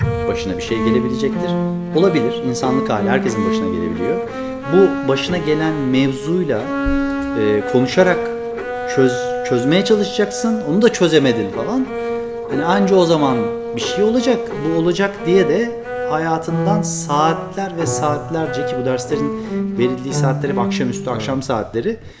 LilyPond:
\new Staff \with { instrumentName = "double bass" } { \time 4/4 \tempo 4 = 91 ais4 a4 f4 ais4 | a8 g8 a4 ais8 c'8 cis'4 | gis2 cis'4. b8 | ais4 b2.~ |
b4 ais8 gis8 ais4 b4 | ais4 b8 ais8 gis4 ais4 | b4 e4 fis4 b,4 | b4 a8 g8 fis8 d8 g4 | }